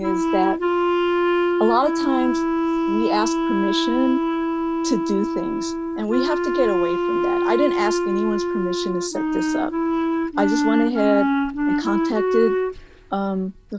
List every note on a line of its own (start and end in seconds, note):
0.00 0.58 E4
0.58 1.79 F4
1.81 6.05 E4
6.08 9.10 F4
9.10 9.69 D#4
9.69 10.29 E4
10.33 10.91 D4
10.91 11.51 C#4
11.53 11.81 D4
11.81 12.11 E4
12.11 12.72 F#4